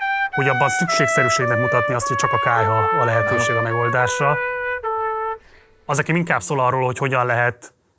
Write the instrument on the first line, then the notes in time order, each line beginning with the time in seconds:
trumpet
0.00 G5
0.32 F#5
0.87 E5
1.40 D5
2.00 C#5
2.56 A4
3.11 D5
3.68 C#5
3.99 B4
4.83 A4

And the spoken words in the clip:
hogy abban szükségszerűségnek mutatni azt, hogy csak a kájha a lehetőség a megoldásra. Az nekem inkább szól arról, hogy hogyan lehet